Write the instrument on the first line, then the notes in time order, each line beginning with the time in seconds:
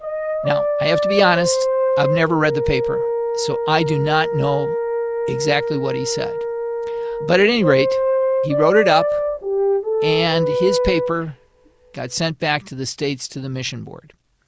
horn
0.00 D#5
0.44 D5
1.34 C5
2.23 A#4
7.60 C5
8.49 D5
9.41 G4
9.82 A4
10.27 B4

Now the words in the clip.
Now, I have to be honest, I've never read the paper, so I do not know exactly what he said. But at any rate, he wrote it up, and his paper got sent back to the states to the mission board.